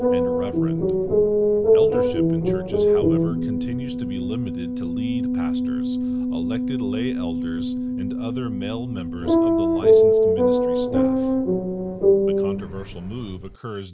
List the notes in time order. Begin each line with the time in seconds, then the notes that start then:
0.00 B3
0.53 E3
0.81 F#3
1.10 G#3
1.64 A3
1.92 B3
2.14 E3
2.44 F#3
2.72 G#3
3.02 E3
3.28 B3
9.27 E4
9.82 A3
10.37 B3
10.93 C4
11.45 F#3
12.01 G3